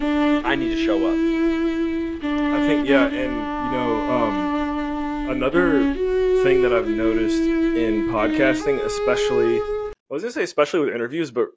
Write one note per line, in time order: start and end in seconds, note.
0.00 0.43 D4
0.44 2.20 E4
2.22 2.87 D4
2.87 3.09 C#4
3.09 5.52 D4
5.53 5.95 C#4
5.95 6.83 F#4
6.84 8.16 E4
8.16 8.59 D#4
8.59 9.92 G#4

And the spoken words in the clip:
I need to show up. I think yeah, and you know, um another thing that I've noticed in podcasting, especially I was gonna say especially with interviews, but